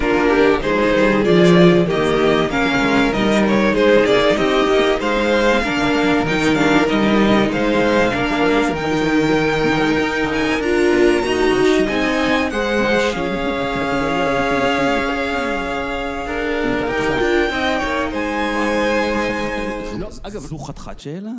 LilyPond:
<<
  \new Staff \with { instrumentName = "violin" } { \time 4/4 \tempo 4 = 96 ais'4 c''4 d''4 dis''4 | f''4 dis''8 cis''8 c''8 d''8 dis''4 | f''2 g''8 f''8 dis''4 | f''2 g''2~ |
g''8 gis''8 ais''2 gis''4 | fis''4 f''2.~ | f''2. g''4~ | g''4 gis''2. | }
  \new Staff \with { instrumentName = "violin" } { \time 4/4 f'8 g'8 gis'2 g'4 | ais'2 gis'4 g'4 | c''4 ais'2. | c''4 ais'2.~ |
ais'2 dis''2 | c''4 cis''2.~ | cis''2 ais'2 | dis''8 cis''8 c''2. | }
  \new Staff \with { instrumentName = "viola" } { \time 4/4 d'4 dis'4 f'4 ais4 | cis'4 dis'2.~ | dis'4 d'4 dis'8 d'8 dis'4~ | dis'4 d'4 dis'2~ |
dis'4 f'4 fis'4 dis'4 | gis'1~ | gis'2. g'8 f'8 | dis'1 | }
  \new Staff \with { instrumentName = "cello" } { \time 4/4 ais4 gis8 g8 f4 dis4 | ais8 gis8 g4 gis8 ais8 c'8 ais8 | gis4 ais4 dis4 g4 | gis4 ais4 dis2 |
dis'4 d'4 dis'4 c'4 | gis4 cis'2.~ | cis'2 d'4 dis'8 d'8 | c'8 ais8 gis2. | }
>>